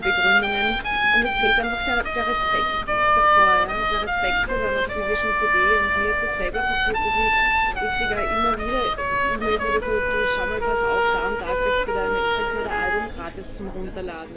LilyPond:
\new Staff \with { instrumentName = "oboe" } { \time 4/4 \tempo 4 = 147 f''4 g''4 gis''4 g''4 | f''4 dis''2 d''4~ | d''4 dis''4 f''4 c''4 | d''1 |
fis''4 a''2 fis''4 | e''4 dis''4 cis''4 dis''8 cis''8 | b'2 ais'2 | b'4 ais'2 gis'4 | }